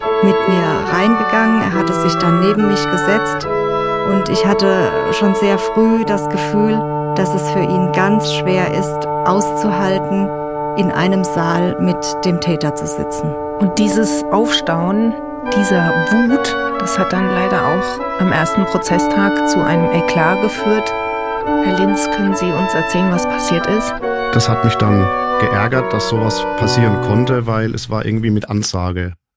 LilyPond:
<<
  \new Staff \with { instrumentName = "oboe" } { \time 4/4 \tempo 4 = 70 cis''4 d''4 e''4 fis''4 | e''4 cis''2 fis''4~ | fis''1~ | fis''1~ |
fis''2 g''4 fis''8 e''8 | d''4 e''4 fis''4 g''4~ | g''4 fis''8 g''8 a''4 g''4 | fis''8 e''8 d''4 cis''8 b'4. | }
  \new Staff \with { instrumentName = "saxophone" } { \time 4/4 a'2 b'8 cis''8 d''8 cis''8 | b'4 a'2.~ | a'1~ | a'1~ |
a'2 b'4 cis''4 | b'4. a'4. b'4 | a'2. d''4 | cis''4. b'8 ais'4 fis'4 | }
  \new Staff \with { instrumentName = "trombone" } { \time 4/4 e'4 fis'4 g'4 a'4 | e'2. d'4~ | d'1~ | d'1~ |
d'2. cis'4 | fis'4 e'4 d'2 | e'4 d'4 e'4 d'8 e'8 | fis'2 e'8 d'4. | }
  \new Staff \with { instrumentName = "tuba" } { \time 4/4 a8 g8 fis4 e4 d4 | gis4 a2 d4~ | d1~ | d1 |
d'4 cis'4 b4 ais4 | b4 cis'4 d'4 b4 | cis'4 d'4 cis'4 b4 | ais4 b4 fis4 b,4 | }
>>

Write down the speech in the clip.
mit mir reingegangen. Er hatte sich dann neben mich gesetzt und ich hatte schon sehr früh das Gefühl, dass es für ihn ganz schwer ist, auszuhalten, in einem Saal mit dem Täter zu sitzen. Und dieses Aufstauen dieser Wut, das hat dann leider auch am ersten Prozesstag zu einem Eklat geführt. Herr Linz, können Sie uns erzählen, was passiert ist? Das hat mich dann geärgert, dass sowas passieren konnte, weil es war irgendwie mit Ansage.